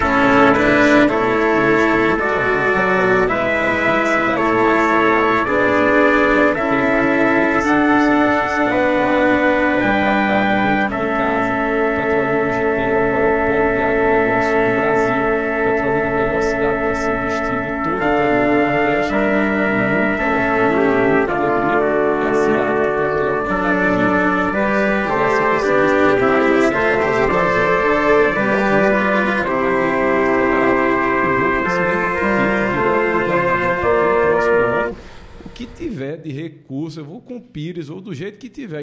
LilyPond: <<
  \new Staff \with { instrumentName = "trumpet" } { \time 4/4 \tempo 4 = 55 a'8 b'8 cis''4 d''4 e''4 | cis''4 d''4 e''4 fis''4~ | fis''4 g''4 e''2~ | e''1~ |
e''8 f''4 e''2 d''8~ | d''1 | e''4 d''2 c''4~ | c''2. d''4 | }
  \new Staff \with { instrumentName = "trumpet" } { \time 4/4 e'4 a'2 b'4 | a'4 gis'4 a'2 | b'2 a'2~ | a'1~ |
a'4. ais'4 a'8 g'8 f'8 | fis'4. a'4 b'8 c''8 g'8~ | g'8 c''4. b'4 g'4~ | g'4 a'8 ais'8 c''4. ais'8 | }
  \new Staff \with { instrumentName = "cello" } { \time 4/4 cis'8 d'8 e'4 fis'4 e'4~ | e'4 d'4 e'4 d'4~ | d'2 cis'2~ | cis'1~ |
cis'8 d'2 cis'4 a8~ | a4. d'4 g'4 d'8 | e'8 f'16 g'16 a'4 g'8 f'8 e'4~ | e'4 f'2. | }
  \new Staff \with { instrumentName = "bassoon" } { \time 4/4 a,4 a4 gis8 fis8 gis4 | a4 b4 cis'4 d'4 | b4 g4 a2~ | a1~ |
a8 d4 g4 a4 d8~ | d4. fis4 g8 a8 b8 | c'8 a8 f8 d8 g4 c4~ | c4 f8 g8 a8 f8 ais4 | }
>>